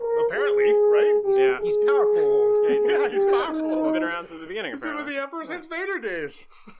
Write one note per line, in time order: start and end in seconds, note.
0.00 0.32 A#4
0.33 1.23 G#4
1.23 1.55 G4
1.58 3.12 G#4
3.12 3.43 G4
3.48 4.11 D#4